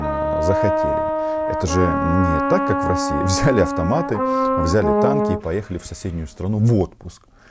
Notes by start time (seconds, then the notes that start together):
0.00 D#4
1.66 C#4
4.16 C4
4.79 G#3